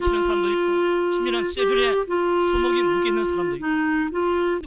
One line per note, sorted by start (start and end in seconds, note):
0.00 1.54 F4
1.55 2.06 G4
2.07 3.58 F4
3.58 4.10 D#4
4.11 4.61 F4